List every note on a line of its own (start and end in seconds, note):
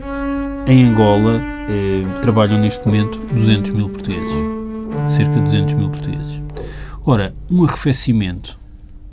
0.00 0.81 C#4
0.81 2.04 D4
2.05 2.45 C#4
2.45 2.86 B3
2.90 3.28 A3
3.28 4.10 G3
4.11 4.92 A3
4.92 6.57 D3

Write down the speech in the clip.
em Angola trabalham neste momento 200 mil portugueses. Cerca de 200 mil portugueses. Ora, um arrefecimento